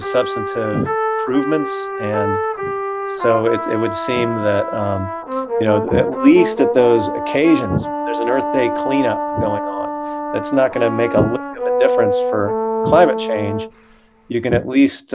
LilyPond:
\new Staff \with { instrumentName = "trombone" } { \time 4/4 \tempo 4 = 140 g'2 a'4 g'4~ | g'4 a'4 g'4. f'8 | e'1~ | e'16 c'8 ais8 a8 ais8 c'8 a8 ais8 d'16~ |
d'4~ d'16 cis'4 d'4.~ d'16~ | d'1~ | d'4 cis'2 b4~ | b4 a2. | }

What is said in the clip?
substantive improvements and so it, it would seem that, um, you know, at least at those occasions, there's an Earth Day cleanup going on. that's not going to make a lick a difference for climate change, you can at least